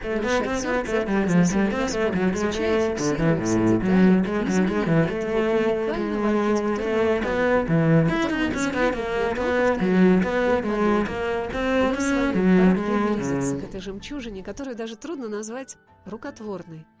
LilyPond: \new Staff \with { instrumentName = "cello" } { \time 4/4 \tempo 4 = 141 a8 b8 c'8 b8 a8 g8 f8 g8 | c'8 a8 fis8 gis8 a4 d8 e8 | a,4 fis4 gis8 fis8 gis8 e8 | a2 gis2 |
a4 b4 e4 e'8 dis'8 | cis'8 b8 ais4 b4 fis4 | b4 gis4 ais4 c'4 | cis'4 fis4 gis4 cis4 | }